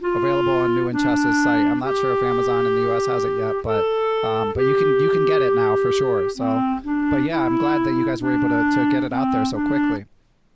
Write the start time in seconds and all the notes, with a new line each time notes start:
0.00 F4
0.90 D4
1.82 G4
3.64 A4
4.55 G4
6.34 C4
6.83 D4
7.29 E4
8.19 D4
9.09 C4
9.52 D4